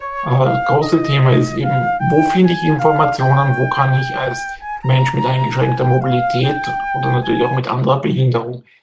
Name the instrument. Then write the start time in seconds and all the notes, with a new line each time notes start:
flute
0.00 C#5
0.43 F5
0.80 D#5
1.62 F5
1.99 G5
2.43 G#5
2.78 F5
3.19 G5
4.59 G#5
4.82 A#5
5.59 G#5
5.82 G5
6.01 F5
6.42 G5
7.22 G#5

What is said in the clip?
Das große Thema ist eben, wo finde ich Informationen, wo kann ich als Mensch mit eingeschränkter Mobilität oder natürlich auch mit anderer Behinderung